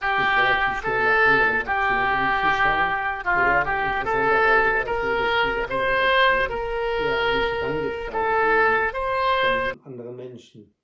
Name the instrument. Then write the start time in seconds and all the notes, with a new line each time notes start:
oboe
0.01 G4
0.83 A4
1.65 G4
3.24 F4
3.64 G4
4.04 A4
4.86 A#4
5.69 C5
6.49 A#4
8.12 A4
8.93 C5